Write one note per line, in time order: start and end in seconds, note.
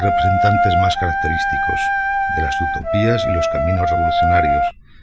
0.00 0.94 F5
0.94 2.82 G5
2.83 3.76 E5
3.76 4.70 F5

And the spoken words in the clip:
representantes más característicos, de las utopías y los caminos revolucionarios,